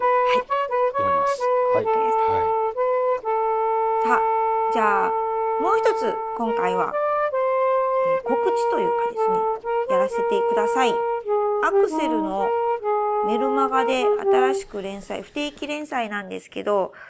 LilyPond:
\new Staff \with { instrumentName = "saxophone" } { \time 4/4 \tempo 4 = 131 b'4 cis''8 b'8 cis''4 b'4 | a'2 b'4 a'4~ | a'1~ | a'2 ais'4 d''4 |
c''2 ais'2 | a'4 ais'8 c''8 ais'2~ | ais'8 gis'4 g'8 dis'4 ais'4 | gis'2 ais'8 gis'8 g'4 | }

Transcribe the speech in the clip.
はい。思います。はい。はい。さあ、じゃあ、もう一つ今回は、えー告知というかですね、やらせてください。アクセルのメルマガで新しく連載、不定期連載なんですけど、